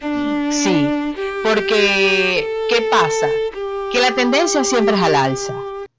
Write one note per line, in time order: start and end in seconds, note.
0.01 1.16 D4
1.16 2.33 G4
2.34 3.51 A4
3.53 5.86 G4